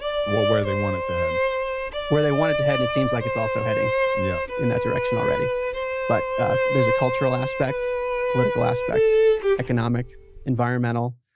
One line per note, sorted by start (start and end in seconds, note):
0.00 0.63 D5
0.63 1.91 C5
1.92 3.20 D5
3.20 4.48 C5
4.48 5.73 B4
5.73 7.65 C5
7.66 8.92 B4
8.92 9.40 A4
9.42 9.58 G4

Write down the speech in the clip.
Well, where they want it to head. Where they want it to head, and it seems like it's also heading. Yeah. In that direction already, but uh, there's a cultural aspect, political aspect, economic, environmental,